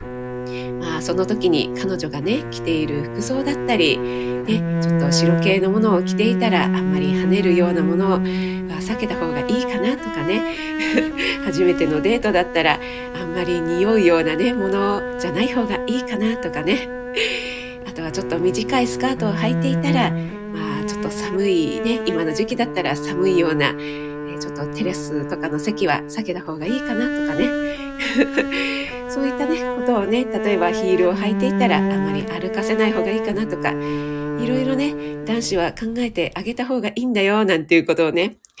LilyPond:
\new Staff \with { instrumentName = "cello" } { \time 4/4 \tempo 4 = 54 b,2 ais,4 b,4 | e4 fis2. | b4 e'8 dis'8 cis'4 b4~ | b1~ |
b16 b,4 e4 gis4 a8.~ | a16 d2.~ d8. | d'4 cis'4 b4 a4 | g4 a4 d2 | }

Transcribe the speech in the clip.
まあ、その時に彼女がね、着ている服装だったり、ね、ちょっと白系のものを着ていたら、あんまり跳ねるようなものは避けた方がいいかなとかね、初めてのデートだったら、あんまり匂うようなね、ものじゃない方がいいかなとかね、あとはちょっと短いスカートを履いていたら、まあ、ちょっと寒いね、今の時期だったら寒いような、えちょっとテレスとかの席は避けた方がいいかなとかね。そういったね、ことをね、例えばヒールを履いていたらあまり歩かせない方がいいかなとか、いろいろね、男子は考えてあげた方がいいんだよ、なんていうことをね、